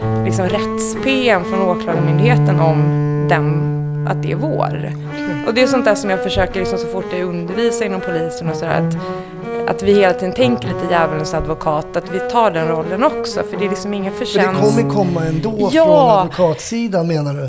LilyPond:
\new Staff \with { instrumentName = "double bass" } { \time 4/4 \tempo 4 = 124 a,4 a4 gis4 a4 | d1~ | d2~ d8 d'4 cis'8~ | cis'8 b4 ais4 gis4 ais8~ |
ais8 b4 dis8 e8 fis4 ais8~ | ais8 b4 b,8 fis2~ | fis4 b4 ais8 gis8 ais8 gis8 | fis4 gis4 cis2 | }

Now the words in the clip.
liksom rätts-PM från Åklagarmyndigheten om den, att det är vår. Okej. Och det är sånt där som jag försöker, liksom, så fort jag undervisar inom polisen och sådär, att, att vi hela tiden tänker lite djävulens advokat, att vi tar den rollen också, för det är liksom ingen För förtjänst. det kommer komma ändå Ja. från advokatsidan menar du?